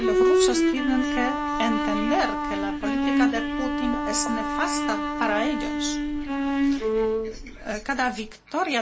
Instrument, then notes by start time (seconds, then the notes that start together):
viola
0.00 F#4
0.52 E4
0.75 D4
2.81 C#4
3.33 D4
6.26 C#4
6.80 A3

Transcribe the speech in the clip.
los rusos tienen que entender que la política de Putin es nefasta para ellos. Eh, cada victoria